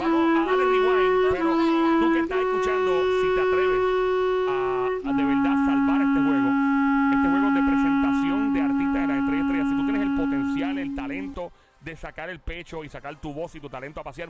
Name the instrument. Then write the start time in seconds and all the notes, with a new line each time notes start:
clarinet
0.00 E4
0.45 F#4
1.36 E4
2.28 F#4
5.01 C#4